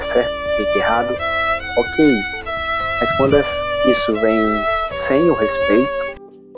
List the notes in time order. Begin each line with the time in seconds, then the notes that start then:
0.01 D5
1.19 E5
1.60 F#5
2.45 E5
3.30 D5
4.14 E5
4.90 C#5